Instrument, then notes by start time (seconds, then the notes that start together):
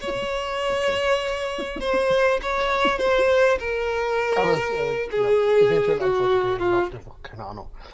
violin
0.00 C#5
1.80 C5
2.42 C#5
2.98 C5
3.59 A#4
5.11 G#4
6.00 F#4
6.59 F4